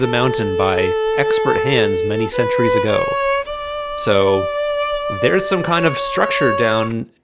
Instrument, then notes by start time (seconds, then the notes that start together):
violin
0.00 A4
2.32 B4
2.87 C#5
3.45 D5
5.75 C#5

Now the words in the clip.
the mountain by expert hands many centuries ago. So there's some kind of structure down